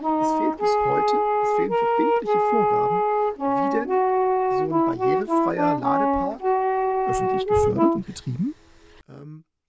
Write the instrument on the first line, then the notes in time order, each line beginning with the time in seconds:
saxophone
0.00 D#4
0.58 G#4
1.67 A#4
2.22 G#4
3.35 C#4
3.85 F#4
4.67 E4
4.96 F#4
5.25 E4
5.54 D4
5.78 C#4
6.39 F#4
7.45 G#4
7.73 E4